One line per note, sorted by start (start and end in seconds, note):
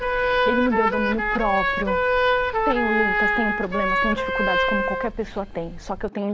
0.00 0.69 B4
0.71 0.91 A4
0.91 1.14 B4
1.17 1.38 G#4
1.38 1.85 C#5
1.86 2.53 B4
2.53 2.74 A4
2.74 3.67 G#4
3.70 4.16 C#5
4.16 5.08 C5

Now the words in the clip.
Ele me deu domínio próprio. Tenho lutas, tenho problemas, tenho dificuldades como qualquer pessoa tem, só que eu tenho um